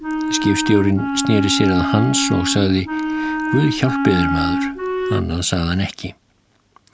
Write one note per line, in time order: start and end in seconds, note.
0.00 0.93 D#4
0.93 2.83 C#4
2.84 3.78 D#4
3.78 4.74 C#4
4.74 5.22 F#4